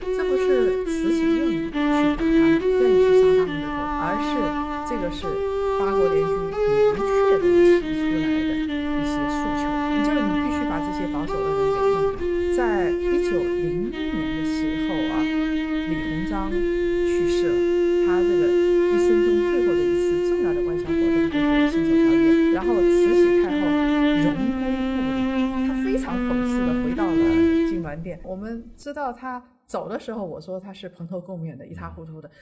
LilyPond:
\new Staff \with { instrumentName = "viola" } { \time 4/4 \tempo 4 = 69 fis'4 e'4 d'8 e'8 fis'4 | d'2 g'4. gis'8 | g'8 f'8 dis'4 d'2~ | d'4 g'4 f'2 |
dis'2. f'4~ | f'1 | e'8 d'8 e'4 f'4 d'4 | c'2 b4 e'4 | }